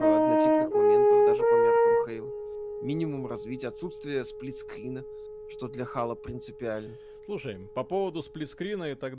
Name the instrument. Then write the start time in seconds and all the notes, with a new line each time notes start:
horn
0.00 D#4
0.70 G#4
1.39 A#4
2.08 G#4